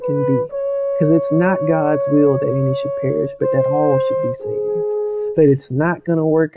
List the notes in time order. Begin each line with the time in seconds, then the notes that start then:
0.00 B4
0.50 C#5
3.41 C5
4.39 G#4